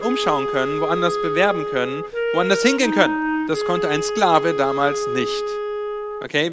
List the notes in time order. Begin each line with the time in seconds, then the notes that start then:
0.00 G#4
2.12 A#4
2.79 D#4
3.50 G#4